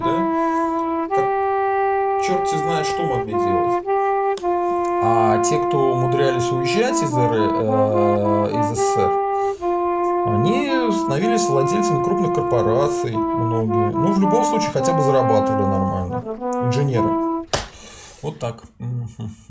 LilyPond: \new Staff \with { instrumentName = "saxophone" } { \time 4/4 \tempo 4 = 110 e'2 g'2~ | g'2 f'4 g'4 | f'1~ | f'8 e'8 d'8 e'8 c'8 f'8 e'8 d'8 |
g'4. f'2 e'8~ | e'8 f'2.~ f'8 | e'4 f'8 e'8 d'4 c'4~ | c'4. b16 a16 b4 e'4 | }